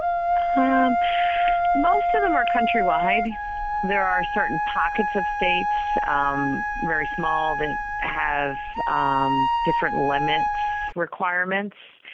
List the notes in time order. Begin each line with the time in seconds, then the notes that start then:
0.00 F5
3.29 G#5
8.74 A#5
9.81 G#5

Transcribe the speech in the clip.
Um, most of them are countrywide. There are certain pockets of states, um, very small, that have um, different limits requirements.